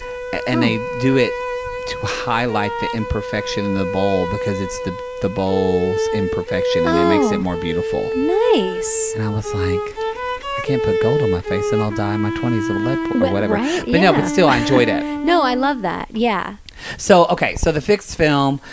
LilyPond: \new Staff \with { instrumentName = "violin" } { \time 4/4 \tempo 4 = 121 b'1~ | b'4 ais'4 b'2~ | b'2. a'4~ | a'4 b'4 gis'4 a'4~ |
a'2. gis'4 | a'8 b'8 cis''8 a'4. gis'4 | e'1 | d'1 | }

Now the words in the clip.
and Oh. they do it to highlight the imperfection in the bowl because it's the the bowl's imperfection and it makes Oh. it more beautiful. Nice. And I was like, I can't put gold on my face and I'll die in my twenties of lead poisoning or But- whatever. right? But no, Yeah. but still, I enjoyed it. No, I love that. Yeah. So okay, so the fixed film.